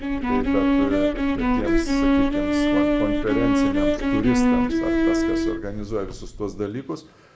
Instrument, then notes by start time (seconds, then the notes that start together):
viola
0.00 C#4
0.22 B3
0.44 C#4
0.91 D4
1.16 C#4
1.39 B3
1.65 E4
1.86 C#4
2.31 D4
3.27 C#4
3.74 D4
4.00 C#4
4.23 B3
4.69 E4